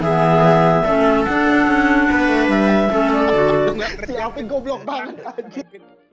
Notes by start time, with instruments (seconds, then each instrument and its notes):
0.00 cello E3, clarinet B3 E5, viola G#4
0.84 cello A3, clarinet C#4, viola A4
1.24 clarinet D4 F#5, cello D4
1.66 cello C#4
2.10 cello B3, viola B4
2.27 cello A3
2.48 cello G3, clarinet E5
2.90 cello A3, clarinet C#4, viola A4
3.12 clarinet D5
3.32 cello D3, clarinet F#4